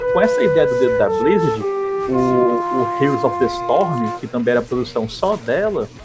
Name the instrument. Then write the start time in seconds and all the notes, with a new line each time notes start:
trombone
0.00 B4
1.05 A4
1.59 G4
2.12 F4